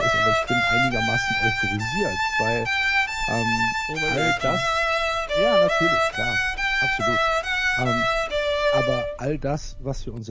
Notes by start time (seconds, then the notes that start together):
0.00 E5
0.47 F5
0.91 G5
1.79 A5
2.65 G5
3.07 A5
3.95 G5
4.17 F5
4.40 E5
5.29 D5
5.68 E5
6.12 F#5
6.57 G5
6.99 E5
7.43 F#5
7.85 E5
8.30 D5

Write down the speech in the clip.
ist, aber ich bin einigermaßen euphorisiert, weil ähm, all das, ja natürlich, klar, absolut. Ähm, aber all das, was wir uns